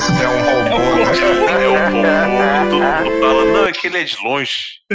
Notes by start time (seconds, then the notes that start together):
0.00 B3 D4 D5 G5
0.71 C4 E4 C5 E5
1.10 F4
1.48 G3 G4 D5
1.85 D4
2.19 G4 B4
2.57 F4
2.96 A3 E4 A4 C5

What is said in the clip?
É um robô, né? é um robô. e todo mundo fala, não, é que ele é de longe.